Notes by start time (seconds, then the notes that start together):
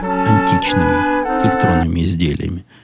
0.00 F#3 C#4 A4 A5
0.62 B3 D4 B4 G#5
1.23 C4 D#4 A4 F#5
1.39 C#4
1.55 D#4